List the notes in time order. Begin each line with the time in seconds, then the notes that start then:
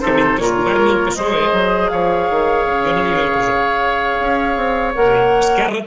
0.00 C3 D#4 A4 C5
0.37 A#2 F4 A#4 C#5
0.76 A#3
1.14 G#3 G#4 C5 D#5
1.52 F#3
1.89 F3 C#5 F5
2.30 D#3
2.65 C#3
4.20 C#4
4.56 C4
4.94 A#3 A#4 F#5